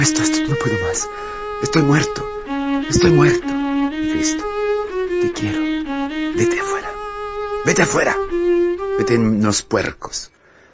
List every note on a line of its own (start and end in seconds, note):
0.00 0.48 D#4
0.48 0.97 A#4
0.98 2.45 G#4
2.46 2.82 C#4
2.82 2.91 D#4
2.91 3.40 F4
3.42 3.91 C#4
3.91 4.39 D#4
4.39 4.88 G#4
4.89 5.08 F#4
5.08 5.32 F4
5.36 5.85 D#4
5.85 6.09 C#4
6.10 6.33 D#4
6.33 6.57 F4
6.57 6.81 G4
6.82 8.04 G#4
8.04 8.28 G4
8.29 8.77 F4
8.77 9.26 G4